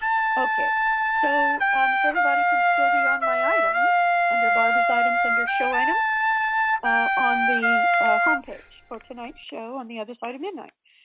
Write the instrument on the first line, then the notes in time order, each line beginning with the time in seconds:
trumpet
0.00 A5
1.59 G5
2.14 F5
3.20 E5
3.74 F5
5.46 G5
5.72 A5
6.84 G5
7.61 F5